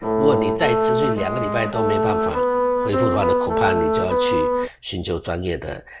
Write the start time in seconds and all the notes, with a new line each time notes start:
0.01 A2
0.59 A3
1.15 G#3
1.73 A3
2.32 B3
2.91 C4
3.20 B3
3.48 A3
4.08 B3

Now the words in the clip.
如果你再持续两个礼拜都没办法恢复的话呢，恐怕你就要去寻求专业的